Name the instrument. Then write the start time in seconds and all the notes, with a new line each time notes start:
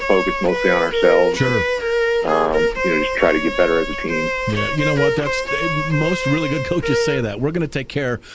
viola
0.00 C#5
0.48 B4
0.91 A#4
1.35 B4
1.81 A#4
2.27 G#4
2.53 A#4
2.75 C5
3.18 C#5
4.08 C5
4.56 C#5
4.79 C5
4.97 A#4
5.25 C5
5.47 C#5
5.90 C5
6.82 A#4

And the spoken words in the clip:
to focus mostly on ourselves. Sure um, you know, just try to get better as a team. Yeah, you know what? That's most really good coaches say that we're going to take care